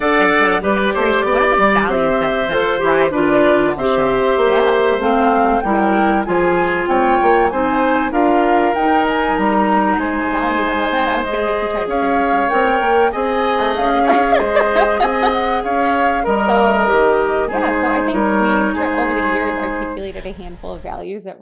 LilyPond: <<
  \new Staff \with { instrumentName = "flute" } { \time 4/4 \tempo 4 = 96 fis''4 d''2 e''4 | c''4 d''4 e''2 | f''4 g''4 gis''4 g''4 | gis''4 f''4 g''8 gis''8 ais''4 |
gis''2 dis''4 f''4 | g''4 gis''4 f''4 dis''4 | gis''8 fis''8 f''4 dis''2 | c''4 cis''4 c''2 | }
  \new Staff \with { instrumentName = "oboe" } { \time 4/4 d''4 b'8 c''8 d''4 c''4~ | c''4 b'4 c''2~ | c''4 ais'4 gis'4 cis''4 | c''4 ais'2. |
c''2. cis''4~ | cis''4 dis''4. cis''8 c''4 | dis''4 cis''4 ais'2 | gis'4 ais'4 gis'2 | }
  \new Staff \with { instrumentName = "clarinet" } { \time 4/4 a'4 g'2. | a'8 g'8 f'4 g'2 | c'4 e'4 f'2 | dis'4 f'4 dis'2~ |
dis'2 gis'2 | ais'4 gis'2.~ | gis'2 ais'4 g'4 | dis'1 | }
  \new Staff \with { instrumentName = "bassoon" } { \time 4/4 d'4 g8 a8 b8 g8 c'4 | f'8 e'8 d'4 c'4 ais4 | a4 g4 f4 c'8 ais8 | c'4 d'4 dis'4 g4 |
gis2. cis'4 | c'8 ais8 c'4 cis'4 gis4 | c'4 cis'4 g4 dis4 | gis4 g4 gis2 | }
>>